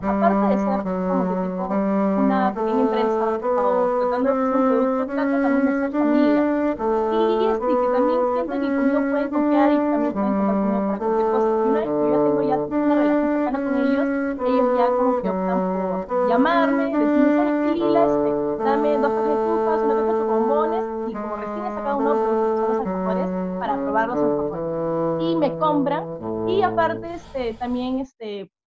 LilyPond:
\new Staff \with { instrumentName = "bassoon" } { \time 4/4 \tempo 4 = 71 g4 fis4 g4 a4 | b4 c'4 cis'4 d'4 | a4 b4 cis'4 d'4 | g4 a4 d4 d'4 |
cis'4 b4 fis4 b8 cis'8 | d'4 d4 a2~ | a4 gis4 a4 fis4 | cis8 d8 e2 a,4 | }